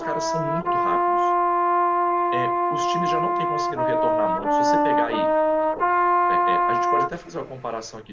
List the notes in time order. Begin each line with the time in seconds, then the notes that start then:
0.00 E4
0.64 F4
3.76 D#4
4.42 D4
5.11 D#4
5.79 F4